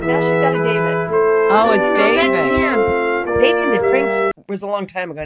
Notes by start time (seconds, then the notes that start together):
0.00 E3 B3 G#4 E5
0.53 E4 B4
1.08 A3 A4 C5
1.62 B3 D4 G4 D5
2.17 C4 E5
2.70 A3 F4 F5
3.25 A#3 D5
3.79 G3 G4 E5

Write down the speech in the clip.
Now she's got a David. Oh, No, it's no, no, that- David. yeah, dating the Franks was a long time ago.